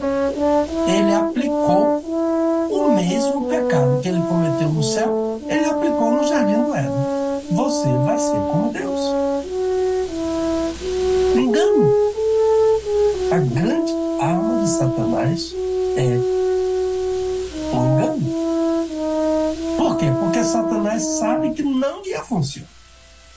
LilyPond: \new Staff \with { instrumentName = "horn" } { \time 4/4 \tempo 4 = 89 cis'8 d'8 e'4 d'4 e'4 | d'8 cis'8 b4 e'4 a4 | d'2 cis'4 d'4~ | d'4 cis'4 fis'4 e'4 |
fis'4 gis'4 a'4 gis'8 fis'8 | e'2. fis'4~ | fis'2 dis'4 e'4 | dis'4 e'2 dis'4 | }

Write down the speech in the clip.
ele aplicou o mesmo pecado que ele cometeu no céu, ele aplicou no jardim do Éden. Você vai ser como Deus. Engano. A grande arma de Satanás é o engano. Por quê? Porque Satanás sabe que não ia funcionar.